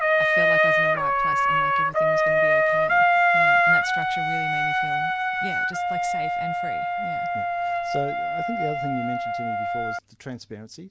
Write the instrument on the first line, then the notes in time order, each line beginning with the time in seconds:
trumpet
0.00 D#5
0.96 C#5
1.94 D#5
2.89 F5
3.82 F#5
5.72 F5